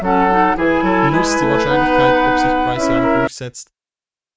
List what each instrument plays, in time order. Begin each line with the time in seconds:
0.00 bassoon F#3, clarinet C#4, oboe A4, flute F#5
0.29 clarinet D#4
0.56 bassoon E3, clarinet E4, oboe G#4, flute G#5
0.82 bassoon F#3, oboe A4
1.12 bassoon G#3, oboe B4
1.39 bassoon A3
1.65 bassoon B3, clarinet D#4, flute F#5
2.75 bassoon C#4, clarinet E4, flute E5
3.02 oboe A#4